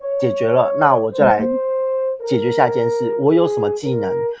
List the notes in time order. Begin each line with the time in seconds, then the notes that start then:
0.00 C#5
1.11 C5
2.19 A#4
3.25 G#4
3.82 A#4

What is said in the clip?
解决了，那我就来解决下一件事。我有什么技能